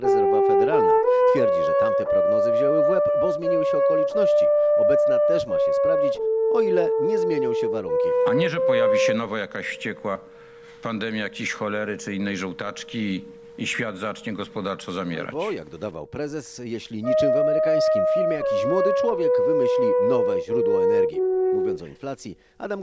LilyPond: \new Staff \with { instrumentName = "horn" } { \time 4/4 \tempo 4 = 88 g'4 a'8 b'8 cis''4 d''4~ | d''4 cis''4 d''2 | cis''4 a'2~ a'8 b'8~ | b'8 c''4 ais'2~ ais'8~ |
ais'1~ | ais'1~ | ais'4 dis''2 cis''4 | b'2 ais'4 fis'4 | }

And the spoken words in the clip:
rezerwa federalna. Twierdzi, że tamte prognozy wzięły w łeb, bo zmieniły się okoliczności. Obecna też ma się sprawdzić, o ile nie zmienią się warunki. A nie, że pojawi się nowa jakaś wściekła pandemia jakiejś cholery czy innej żołtaczki i świat zacznie gospodarczo zamierać. Bo, jak dodawał prezes, jeśli niczym w amerykańskim filmie jakiś młody człowiek wymyśli nowe źródło energii. Mówiąc o inflacji, Adam